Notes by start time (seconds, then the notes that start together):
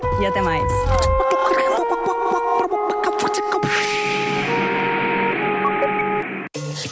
0.00 B4
0.88 C5
1.77 A#4
2.67 G#4
4.45 A#4
5.35 G#4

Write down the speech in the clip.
e até mais.